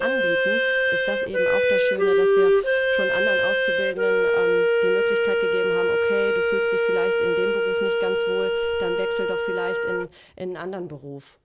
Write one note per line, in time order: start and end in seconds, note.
0.00 1.28 C5
1.32 1.98 B4
1.98 2.63 G4
2.63 3.95 C5
3.96 10.05 A#4